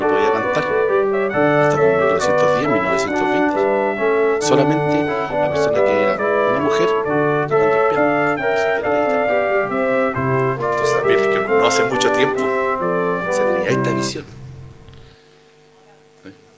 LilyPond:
<<
  \new Staff \with { instrumentName = "trumpet" } { \time 4/4 \tempo 4 = 136 d''2~ d''8 e''8 fis''4 | e''4 d''4 e''4 fis''4 | e''2 fis''2~ | fis''4 e''4 d''4 cis''4 |
d''4 e''4 f''4 g''4 | f''2 e''4 c''4 | d''4 e''4 f''4 d''4 | e''4 d''2 c''4 | }
  \new Staff \with { instrumentName = "horn" } { \time 4/4 a'4 b'4. cis''8 d''4 | cis''4 b'4 a'8 g'8 fis'4 | b'4 a'2. | d''4. cis''8 b'4 a'4~ |
a'4 cis''4 d''4 e''4 | d''2 c''4 g'4 | ais'2 a'4 g'4~ | g'4 a'4 g'8 f'8 e'4 | }
  \new Staff \with { instrumentName = "trombone" } { \time 4/4 fis'2 g'4 a'4~ | a'8 g'8 fis'4 e'4 d'4~ | d'4 cis'4 d'4. e'8 | d'8 cis'8 b4 e'2 |
fis'4 a'2 ais'4 | a'4 g'2 e'4 | f'4 g'4 c'4 d'4 | c'2 b4 g4 | }
  \new Staff \with { instrumentName = "tuba" } { \time 4/4 d'8 cis'8 b8 a8 g4 d4 | a4 b4 cis'4 d'4 | g4 a4 d4 d'8 cis'8 | b8 a8 g4 gis4 a4 |
d4 a4 d'4 cis'4 | d'8 c'8 b8 g8 c'4 c4 | ais8 a8 g4 a4 b4 | c'4 f4 g4 c4 | }
>>